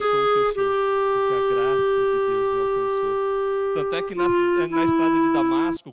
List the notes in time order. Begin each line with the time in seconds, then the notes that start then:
0.00 G#4
0.54 G4
4.15 F4
4.68 E4